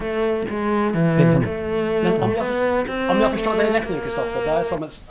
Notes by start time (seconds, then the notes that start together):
0.00 A3
0.49 G#3
0.94 E3
1.45 A3
2.38 B3
2.87 C4
3.35 A3
3.83 A#3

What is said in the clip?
Det, det är liksom... Men om jag om jag förstår dig rätt nu Kristoffer, det är som ett...